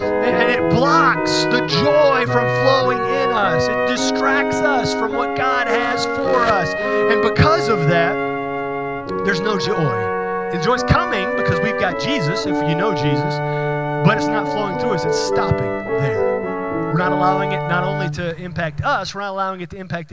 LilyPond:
<<
  \new Staff \with { instrumentName = "trumpet" } { \time 4/4 \tempo 4 = 106 gis'4. ais'8 b'4 cis''4 | dis''4 cis''4 dis''4 fis''4~ | fis''4 f''2 dis''4~ | dis''4 f''2. |
cis''2. d''4~ | d''4 e''4 fis''2~ | fis''2. e''4~ | e''2 fis''2 | }
  \new Staff \with { instrumentName = "horn" } { \time 4/4 dis'4 e'4 fis'4 gis'8 ais'8 | b'4 ais'4 b'4 gis'4~ | gis'2 ais'2 | gis'1 |
ais'2. b'4~ | b'4 a'2.~ | a'2 b'2 | a'1 | }
  \new Staff \with { instrumentName = "trombone" } { \time 4/4 b4. cis'8 dis'4 e'4 | fis'2. dis'4~ | dis'4 cis'2. | c'4 cis'2.~ |
cis'4 fis'2. | g'4 e'4 d'2~ | d'1 | cis'8 b8 cis'4 d'2 | }
  \new Staff \with { instrumentName = "tuba" } { \time 4/4 gis8 fis8 e4 dis4 cis4 | b,4 fis4 b4 c'4~ | c'4 cis'4 ais4 fis4 | gis4 cis2. |
fis2. b4~ | b4 cis'4 d'4 d4~ | d4 d'8 cis'8 b8 a8 g4 | a8 g8 fis8 e8 d2 | }
>>